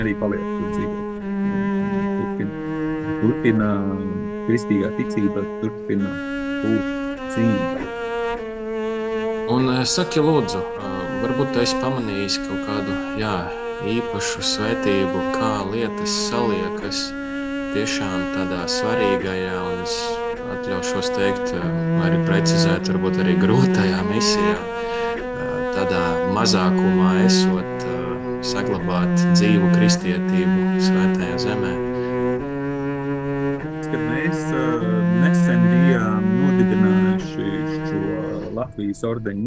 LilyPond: \new Staff \with { instrumentName = "cello" } { \time 4/4 \tempo 4 = 50 gis4 g4 dis4 gis4~ | gis4 cis'4 c'8 ais8 a4 | ais4 c'4 cis'4 ais4 | c'4 gis4 cis'4. b8 |
ais4 b4 e4 fis4 | gis8 ais8 b4 fis4 b,4 | f4 fis4 b,4 cis4 | dis4 f4 fis4 dis4 | }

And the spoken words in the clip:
arī paliek tur dzīvot. Turpina, turpina kristīgā ticība, turpina būt dzīva. Un eh, saki, lūdzu, eh, varbūt tu esi pamanījis kaut kādu jā, īpašu svētību, kā lietas saliekas tiešām tādā svarīgajā, un es atļaušos teikt, eh, vai arī precizēt, varbūt arī grūtajā misijā, eh, tādā mazākumā esot, eh, saglabāt dzīvu kristietību svētajā zemē. Kad mēs nesen bijām nodibinājuši šo Latvijas ordeņu